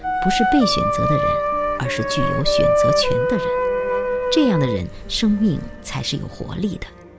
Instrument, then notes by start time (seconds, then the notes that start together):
flute
0.00 F#5
0.59 D5
1.83 C#5
2.44 D5
3.02 B4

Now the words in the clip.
不是被选择的人，而是具有选择权的人。这样的人，生命才是有活力的。